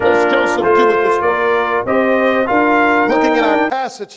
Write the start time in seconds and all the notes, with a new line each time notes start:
0.00 A#3 D4 F4 A#4
0.62 A3 F4 C5
1.21 A#3 A#4 D5
1.85 C4 G4 C5 D#5
2.46 D4 F4 A#4 F5
3.07 D#4 G5
3.39 D4